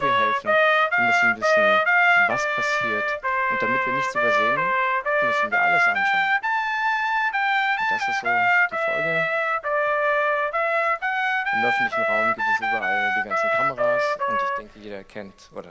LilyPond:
\new Staff \with { instrumentName = "trumpet" } { \time 4/4 \tempo 4 = 131 cis''4 dis''4 f''4 dis''4 | f''4 d''2 c''4~ | c''4 d''4 c''4 d''4 | f''4 g''4 a''2 |
g''4 a''8 g''8 f''4 e''4~ | e''4 d''2 e''4 | fis''4 g''4 e''4 a''8 g''8 | fis''4 e''4 d''4 cis''4 | }